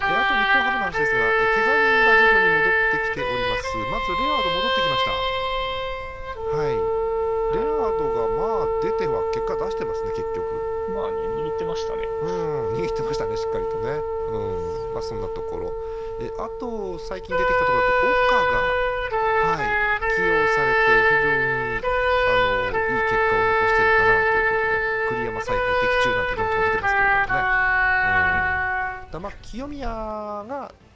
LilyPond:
\new Staff \with { instrumentName = "oboe" } { \time 4/4 \tempo 4 = 66 g'4 a'2~ a'8 b'8 | c''2. a'4~ | a'1~ | a'1~ |
a'2. b'4~ | b'4 a'8 gis'8 a'2 | b'4 a'2. | b'4 a'8 g'8 fis'2 | }